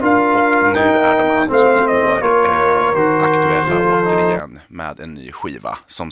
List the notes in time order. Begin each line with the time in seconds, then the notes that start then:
0.00 D4 F4 A#4 F5
0.74 D#4 G5
1.47 A3 C4 C5 F5
1.87 D#5
2.20 A#3 F4 A#4 C#5
2.93 D#3 F#4 C5
3.67 F3 F4 A4
4.04 D#4